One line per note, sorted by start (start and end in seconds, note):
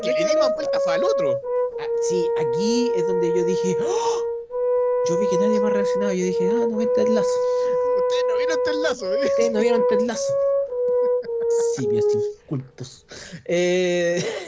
0.00 0.56 D#5
0.56 1.40 C#5
1.42 1.70 B4
1.72 4.49 A#4
4.49 6.17 B4
6.18 6.72 A#4
6.72 8.97 B4
8.98 9.52 C#5
9.52 10.08 B4
10.11 10.67 C#5
10.68 11.24 B4
11.24 11.79 A#4
11.79 12.35 G#4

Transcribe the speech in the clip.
que le di más vuelta fue al otro. Ah, sí, aquí es donde yo dije. ¡Oh! Yo vi que nadie más reaccionaba. Yo dije, ah, no ven Ted Lazo. Ustedes no vieron Ted Lazo, ¿eh? Ustedes no vieron Ted Lazo. Simios incultos. Eh,